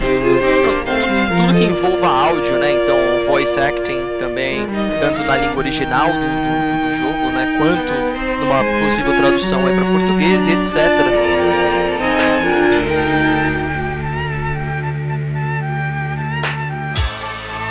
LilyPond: <<
  \new Staff \with { instrumentName = "violin" } { \time 4/4 \tempo 4 = 140 c''2 f''4. dis''8 | d''1~ | d''2. dis''4 | f''4 g''2.~ |
g''1 | gis''2 ais''2~ | ais''4 a''4 ais''2 | gis''2 g''2 | }
  \new Staff \with { instrumentName = "violin" } { \time 4/4 g'8 gis'8 g'4 c''4 ais'8 a'8 | ais'1~ | ais'1~ | ais'1~ |
ais'2. c''4~ | c''4 cis''2. | d''1 | dis''4 ais'2. | }
  \new Staff \with { instrumentName = "viola" } { \time 4/4 dis'8 f'8 dis'8 d'8 c'4 f'4~ | f'1~ | f'2. dis'4~ | dis'8 d'8 dis'2.~ |
dis'1~ | dis'4 f'4 fis'2 | d'4 f'2. | dis'4 f'4 dis'2 | }
  \new Staff \with { instrumentName = "cello" } { \time 4/4 c4 c'8 ais8 a8 g8 f4 | ais1~ | ais2~ ais8 gis8 g8 dis8 | ais4 dis2.~ |
dis4 dis'4 b4 c'4 | gis4 cis'4 fis2~ | fis4 d'4 ais2 | c'4 d'4 dis'2 | }
>>